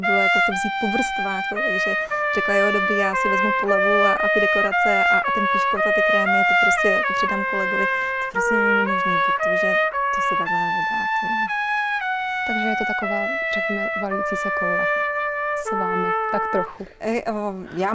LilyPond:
\new Staff \with { instrumentName = "trumpet" } { \time 4/4 \tempo 4 = 115 f''4 g''2 dis''4 | d''2 c''4 d''4 | dis''4 f''4 cis''4 dis''4 | f''4 dis''8 cis''8 c''2 |
ais'4 cis''4 dis''4 cis''4 | a''2 gis''4 fis''4~ | fis''4 e''2 d''4~ | d''2 a'2 | }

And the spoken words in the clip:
bylo jako to vzít po vrstvách, jo? takže řekla, jo, dobrý, já si vezmu polevu a, a ty dekorace a, a ten piškot a ty krémy, to prostě jako předám kolegovi. To prostě není možný, protože to se takhle nedá. To... Takže je to taková, řekněme, valící se koule s vámi, tak trochu. E, o, já